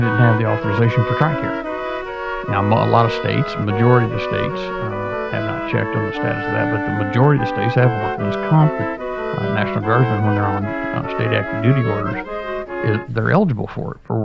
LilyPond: <<
  \new Staff \with { instrumentName = "flute" } { \time 4/4 \tempo 4 = 147 b'4. cis''8 dis''4 e''4 | dis''4 cis''4 dis''2 | e''4 fis''4 d''4 cis''4 | d''4 e''4 cis''4 fis''4~ |
fis''2 g''4 fis''4 | e''2 dis''4 e''4 | fis''2 e''4 dis''4 | e''4 dis''8 e''16 fis''16 dis''4 cis''4 | }
  \new Staff \with { instrumentName = "oboe" } { \time 4/4 fis'4 gis'8 ais'8 b'4. ais'8 | b'4 ais'4 b'2~ | b'4 cis''4 b'4 ais'4 | b'2 a'2~ |
a'2 g'4 c''4 | b'4 a'4 b'2 | c''4 b'8 a'8 gis'4 a'8 gis'8~ | gis'8 cis''4 c''16 ais'16 c''4 gis'4 | }
  \new Staff \with { instrumentName = "clarinet" } { \time 4/4 dis'4 e'4 fis'4 e'4 | fis'1 | gis'4 fis'2.~ | fis'4 e'2 d'4~ |
d'2. e'8 fis'8 | g'4 fis'8 e'8 fis'4 g'8 fis'8 | e'4 dis'4 e'4 fis'4 | e'8 gis'8 a'8 dis'8 gis'8 fis'8 f'4 | }
  \new Staff \with { instrumentName = "bassoon" } { \time 4/4 b4 e4 b4 cis'4 | dis'8 e'8 fis'4 b4 ais4 | gis4 ais4 b4 fis4 | b8 a8 gis4 a4 d4 |
d'4 c'4 b4 a4 | g4 c'4 b8 a8 g4 | a4 b4 cis'4. c'8 | cis'4 fis4 gis4 cis4 | }
>>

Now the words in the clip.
didn't have the authorization for TRICARE. Now, a lot of states, majority of the states, uh, have not checked on the status of that, but the majority of the states have workman's comp that uh, National Guardsmen, when they're on uh, state active duty orders, is they're eligible for it for